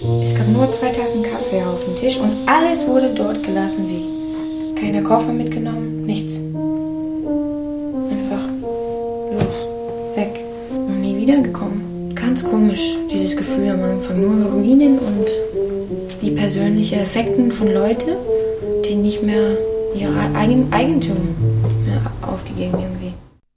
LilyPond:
\new Staff \with { instrumentName = "tuba" } { \time 4/4 \tempo 4 = 87 ais,4 ais4 b4 c'4 | d'4 dis'2 dis4~ | dis4. dis'4 d'4 c'8~ | c'8 ais2. c'8~ |
c'8 f4. f'8 e'8 d'8 c'8 | b8 g8 c'8 b8 a8 g8 fis8 d8 | e8 fis8 g8 a8 b8 a8 gis4 | a4 d4 e4 a,4 | }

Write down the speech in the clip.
Es gab nur zwei Tassen Kaffee auf dem Tisch und alles wurde dort gelassen wie. Keiner Koffer mitgenommen, nichts. Einfach los, weg. Und nie wiedergekommen. Ganz komisch, dieses Gefühl am Anfang. Nur Ruinen und die persönlichen Effekten von Leuten, die nicht mehr ihr Eigen Eigentum aufgegeben irgendwie.